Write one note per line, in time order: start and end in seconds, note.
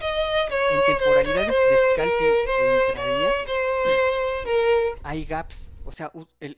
0.00 0.49 D#5
0.50 0.99 C#5
0.99 1.24 C5
1.25 1.37 C#5
1.37 1.49 D#5
1.49 1.97 C5
1.97 2.45 A#4
2.45 2.95 C5
2.96 3.45 C#5
3.46 4.45 C5
4.45 4.94 A#4